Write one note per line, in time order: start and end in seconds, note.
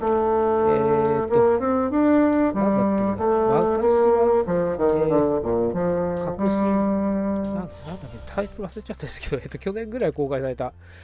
0.00 1.28 A3
1.29 1.59 A#3
1.59 1.90 C4
1.90 2.53 D4
2.53 3.17 G3
3.17 3.80 A3
3.80 4.44 A#3
4.46 4.77 F3
4.77 5.08 D#3
5.08 5.40 D3
5.42 5.73 A#2
5.73 6.37 F3
6.37 7.64 G3